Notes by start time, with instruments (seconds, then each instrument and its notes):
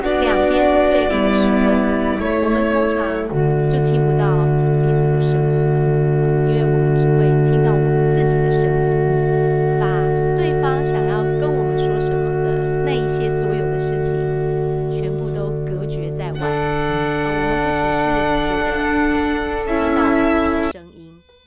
0.00 double bass B3, viola D4, flute F#4, violin D5
1.09 double bass G3, viola B3, flute E4
2.19 double bass A3, viola A3, violin C#5
3.27 double bass D3, flute F#4, violin D5
16.35 viola D4, flute A4, violin F#5
18.59 double bass D4
19.65 double bass C#4, viola E4, violin E5